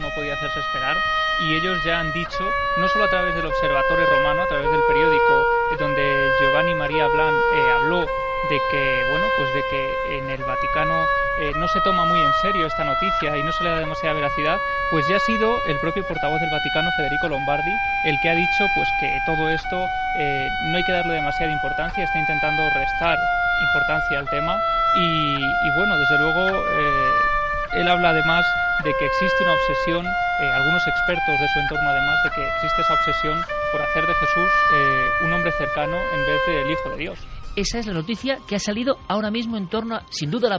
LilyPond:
\new Staff \with { instrumentName = "oboe" } { \time 4/4 \tempo 4 = 52 dis''2 cis''4 c''4 | ais'4 c''4 ais'4 c''4~ | c''4 cis''4 dis''4 e''8 dis''8 | cis''2 fis''4 g''4~ |
g''4 fis''2 g''4 | f''4 e''4 f''4 d''4 | f''4 c''4 f''4 g''8 f''8 | e''4 d''2 c''4 | }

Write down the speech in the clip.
no podía hacerse esperar y ellos ya han dicho, no solo a través del Observatorio Romano, a través del periódico eh, donde Giovanni María Blan eh, habló de que, bueno, pues de que en el Vaticano eh, no se toma muy en serio esta noticia y no se le da demasiada veracidad, pues ya ha sido el propio portavoz del Vaticano, Federico Lombardi, el que ha dicho pues que todo esto eh, no hay que darle demasiada importancia, está intentando restar importancia al tema y, bueno, desde luego eh, él habla además de que existe una obsesión, eh, algunos expertos de su entorno además, de que existe esa obsesión por hacer de Jesús eh, un hombre cercano en vez del Hijo de Dios. Esa es la noticia que ha salido ahora mismo en torno a, sin duda, la